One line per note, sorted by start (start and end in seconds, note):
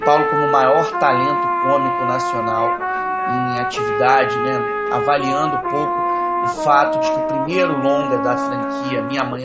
0.00 0.92 A4
0.92 2.80 F4
2.80 3.73 F#4
3.76 5.16 G#4
5.17 5.63 F#4
5.63 6.55 F4
6.55 7.48 D#4
7.48 9.36 C#4